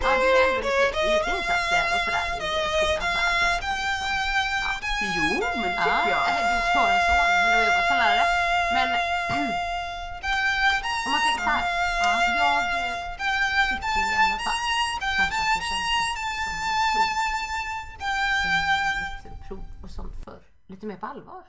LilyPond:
\new Staff \with { instrumentName = "violin" } { \time 4/4 \tempo 4 = 100 c''4 cis''8 dis''8 f''2 | dis''4 f''4 g''2 | gis''4 f''2.~ | f''1~ |
f''4 g''4 ais''4 f''4~ | f''2 g''4 a''4 | ais''4 g''8 a''8 ais''4 a''4~ | a''2 g''2 | }